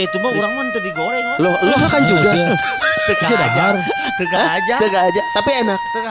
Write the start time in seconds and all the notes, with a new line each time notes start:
0.03 D#5
0.94 F5
1.42 G5
1.89 F5
2.35 G5
2.81 D#5
3.28 F5
3.74 G5
4.24 A5
4.70 A#5